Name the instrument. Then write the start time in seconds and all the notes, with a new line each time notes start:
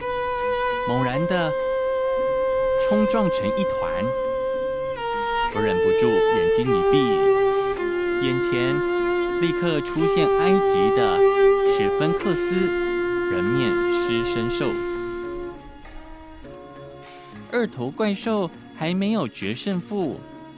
violin
0.00 B4
1.11 C5
4.95 A#4
5.54 A4
6.65 G4
7.77 F4
9.97 G4
12.21 F4